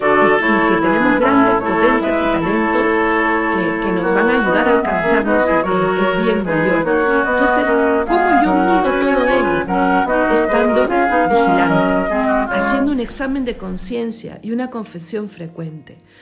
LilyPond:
<<
  \new Staff \with { instrumentName = "flute" } { \time 4/4 \tempo 4 = 149 d''4 cis''4 b'4 a'4 | cis''4 e''4 cis''2~ | cis''2. dis''4 | e''4 dis''4 cis''2 |
b'4 cis''4 dis''2 | f''4 fis''4 gis''2 | fis''4 dis''2 f''4~ | f''4 dis''2 cis''4 | }
  \new Staff \with { instrumentName = "oboe" } { \time 4/4 a'2 gis'4 e'4 | a'4 b'4 a'2~ | a'2 fis'2 | gis'4 fis'8 gis'8 ais'2 |
gis'4 fis'2. | gis'4 ais'4 b'8 cis''16 dis''16 cis''8 b'8 | ais'4 fis'4 b'8 ais'8 gis'4 | ais'2 gis'8 fis'8 f'4 | }
  \new Staff \with { instrumentName = "clarinet" } { \time 4/4 fis'4 e'4. d'8 cis'4 | e'1~ | e'2. dis'8 cis'8 | b8 cis'8 dis'8 e'8 fis'2 |
dis'8 e'8 dis'8 cis'8 b4 cis'4 | b4 cis'8 fis'4. f'4 | cis'4 dis'4 gis'8 fis'8 f'8 dis'8 | cis'2 c'4 gis4 | }
  \new Staff \with { instrumentName = "bassoon" } { \time 4/4 d4 a4 e4 a,4 | a4 gis4 a2~ | a2 ais4 b8 ais8 | gis8 ais8 b4 fis2 |
gis4 ais4 b4 ais4 | gis4 fis4 cis'4 cis4 | fis4 b8 ais8 gis4 cis'8 b8 | ais8 gis8 fis4 gis4 cis4 | }
>>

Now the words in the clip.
y, que tenemos grandes potencias y talentos que, nos van a ayudar a alcanzarnos el, el bien mayor. Entonces, ¿cómo yo mido todo ello? Estando vigilante, haciendo un examen de conciencia y una confesión frecuente.